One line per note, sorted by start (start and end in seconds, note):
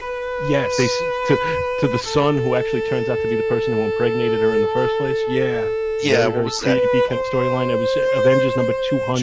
0.00 2.03 B4
2.03 6.61 A4
6.63 7.10 B4
7.10 9.14 C5